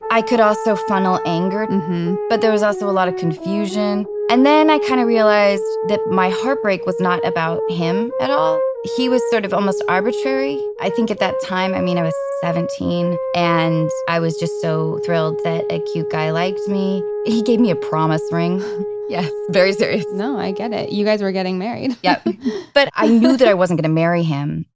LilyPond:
\new Staff \with { instrumentName = "horn" } { \time 4/4 \tempo 4 = 89 a'2. gis'4 | fis'4 e'8 fis'8 gis'2 | a'2 ais'4 a'8 ais'8 | c''4 ais'4 gis'2 |
ais'8 c''8 cis''2 c''4~ | c''4 gis'2.~ | gis'1~ | gis'1 | }